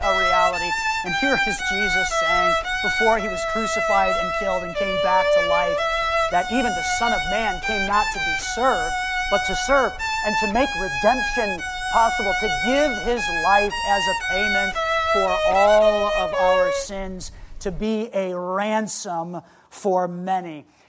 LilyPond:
\new Staff \with { instrumentName = "violin" } { \time 4/4 \tempo 4 = 114 e''4 a''4 g''4 fis''4 | e''4 fis''4 e''2~ | e''4 d''2 e''4 | fis''2~ fis''8 g''8 a''8 g''8 |
fis''2. a''4 | gis''2 fis''2~ | fis''4 gis''4 ais''4 fis''4 | e''4 dis''8 e''16 fis''16 dis''4 cis''4 | }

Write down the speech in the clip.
a reality. And here is Jesus saying, before he was crucified and killed and came back to life, that even the Son of Man came not to be served, but to serve and to make redemption possible, to give his life as a payment for all of our sins, to be a ransom for many.